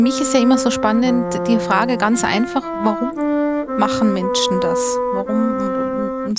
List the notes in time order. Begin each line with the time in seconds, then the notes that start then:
0.00 C4
1.03 F3
2.10 F4
2.61 E4
3.15 D4
3.66 C4
4.19 B3
5.24 C4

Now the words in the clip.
mich ist ja immer so spannend die Frage ganz einfach, warum machen Menschen das? Warum? Und, und